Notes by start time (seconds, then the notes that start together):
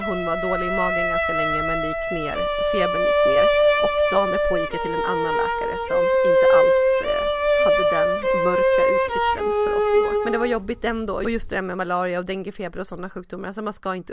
0.00 E5
2.34 D5
4.70 A#4
5.88 C5
7.04 D5
8.21 C5
9.08 A#4
9.37 G#4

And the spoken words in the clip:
Hon var dålig i magen ganska länge men det gick ner, febern gick ner och dagen därpå gick jag till en annan läkare som inte alls eh, hade den mörka utsikten för oss och så. Men det var jobbigt ändå. Och just det där med malaria och denguefeber och sådana sjukdomar, alltså man ska inte